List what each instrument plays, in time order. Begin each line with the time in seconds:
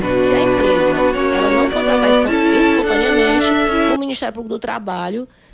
0.00 cello B2, viola D4, violin F#4 B4
0.60 cello B3
1.13 cello A#3, viola C#4, violin C#5
1.70 cello B3, viola B3, violin D5
2.26 cello C#4, viola E4, violin A4 A5
2.82 cello D4, viola D4, violin F#5
3.39 violin E5
3.67 cello C#4, viola E4